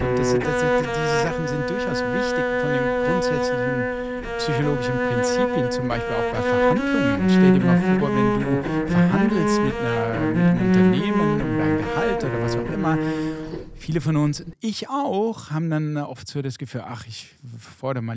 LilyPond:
\new Staff \with { instrumentName = "cello" } { \time 4/4 \tempo 4 = 142 b,4 b4 ais4 b4~ | b1~ | b2 ais4 b4~ | b2 ais4 b4 |
cis'4 fis4 f8 fis8 gis4 | cis8 dis8 f8 g8 gis4 ais4 | dis8 f8 fis4 gis4 dis4 | ais4 ais,4 dis2 | }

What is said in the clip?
Und das, das, diese Sachen sind durchaus wichtig von den grundsätzlichen psychologischen Prinzipien, zum Beispiel auch bei Verhandlungen. Stell dir mal vor, wenn du verhandelst mit, einer, mit einem Unternehmen um dein Gehalt oder was auch immer viele von uns, ich auch, haben dann oft so das Gefühl, ach, ich fordere mal